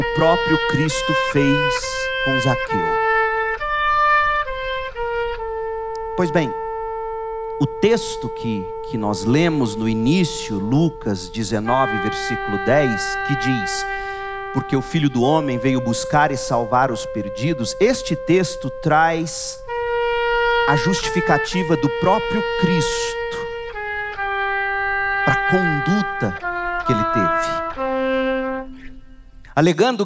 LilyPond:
\new Staff \with { instrumentName = "oboe" } { \time 4/4 \tempo 4 = 67 ais'4 c''8 b'8 c''4 a'4 | d''4 c''8 ais'8 a'2~ | a'1~ | a'4 g'2.~ |
g'4 c''2.~ | c''2 ais'4. a'8 | ais'2~ ais'8 gis'8 g'4~ | g'4. f'8 e'4 c'4 | }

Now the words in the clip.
o próprio Cristo fez com Zaqueu. Pois bem, o texto que, que nós lemos no início, Lucas 19, versículo 10, que diz: Porque o filho do homem veio buscar e salvar os perdidos, este texto traz a justificativa do próprio Cristo para a conduta que ele teve. Alegando